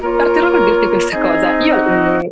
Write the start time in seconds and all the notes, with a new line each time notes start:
0.00 A#3 F4 A#4 C#5
1.10 C4 D#4 G#4 D#5
1.70 F#4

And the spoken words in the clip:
Partirò col dirti questa cosa. Io mm,